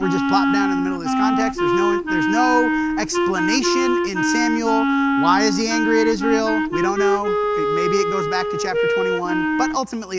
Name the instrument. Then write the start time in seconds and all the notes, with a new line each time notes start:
clarinet
0.00 C#4
1.02 C4
1.54 F4
2.03 D#4
3.11 F4
3.33 D#4
3.60 F4
4.11 D#4
4.62 C#4
5.66 D#4
6.16 C#4
6.42 D#4
6.69 F4
6.93 G4
7.21 G#4
8.70 A#4
9.24 D#4